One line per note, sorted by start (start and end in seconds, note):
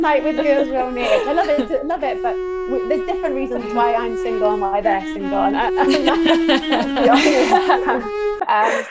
0.03 0.76 D#4
0.76 1.96 G#4
2.01 3.59 F#4
3.59 3.97 G#4
3.97 4.77 F#4
4.83 4.99 E4
4.99 5.19 D#4
5.19 5.59 C#4
5.62 6.01 F#4
6.01 6.60 E4
6.60 6.80 D#4
6.80 7.20 C#4
7.20 8.00 F#4
8.00 8.40 G#4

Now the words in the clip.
night with girls your own age. I love it, love it, but w- there's different reasons why I'm single and why they're single. And, um,